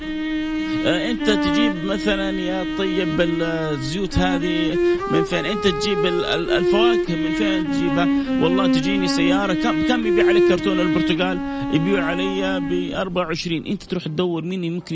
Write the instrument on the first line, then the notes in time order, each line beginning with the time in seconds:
viola
0.00 D#4
1.19 D4
1.74 D#4
4.12 C#4
4.41 D#4
4.72 F4
4.98 G4
5.31 G#4
6.45 F4
7.07 D#4
7.64 C#4
8.25 C4
8.82 C#4
9.42 D#4
10.03 F4
10.57 D#4
11.18 C#4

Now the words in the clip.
انت تجيب مثلا يا طيب الزيوت هذه من فين؟ انت تجيب الفواكه من فين تجيبها؟ والله تجيني سيارة. كم كم يبيع عليك كرتون البرتقال؟ يبيع علي ب 24 انت تروح تدور مين ممكن